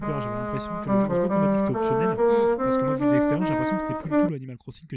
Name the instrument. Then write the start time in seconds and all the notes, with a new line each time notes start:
bassoon
0.01 G#3
0.86 G3
1.08 F3
1.28 G3
1.72 A3
2.16 A#3
2.57 C4
2.98 D4
3.39 D#4
4.09 D4